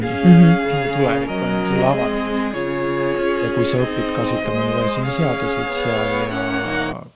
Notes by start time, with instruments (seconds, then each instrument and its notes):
0.00 viola C#4, cello C#4, violin G#4 F5
0.64 cello C#3
1.25 cello F#3, violin A#4 D#5
1.89 cello G#3, viola C4, violin G#4
2.52 cello C#3, viola F4, violin C#5
3.17 cello C#4
3.78 cello C4, viola D#4, violin D#5
4.42 cello G#3, viola G#4, violin C5
5.02 cello C#4, violin C#5 F5
5.68 cello B3
6.30 cello A#3, viola C#4, violin F#5
6.64 viola D#4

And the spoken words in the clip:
nii mm. -hmm. sinu tulevik on sulle avatud. ja kui sa õpid kasutama universumi seaduseid seal ja